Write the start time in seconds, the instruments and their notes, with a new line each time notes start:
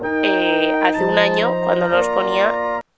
0.00 tuba D#4, trombone D#4, horn A#4, trumpet G5
0.93 tuba F3, horn C5, trumpet A5
1.43 trumpet A#5
1.89 tuba A#3, trombone F4, horn D5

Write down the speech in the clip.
eh, hace un año, cuando los ponía,